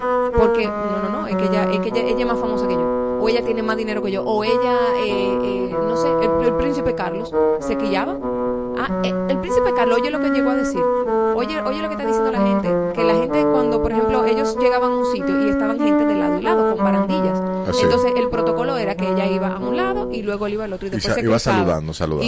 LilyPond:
\new Staff \with { instrumentName = "bassoon" } { \time 4/4 \tempo 4 = 95 b8 ais8 gis4 fis4 b,4~ | b,2. b4 | b,4 e2~ e8 dis8 | cis4 b,4 fis4 b4 |
cis'4 b8 a8 gis4 a8 g8 | f8 e8 d4 a4 b4 | cis'4 d'4 a8 g8 fis4 | b4 e4 fis4 b,4 | }